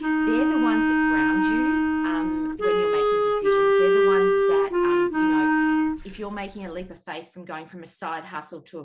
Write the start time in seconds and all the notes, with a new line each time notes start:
0.00 D#4
2.59 G#4
3.42 G4
4.70 F4
5.10 D#4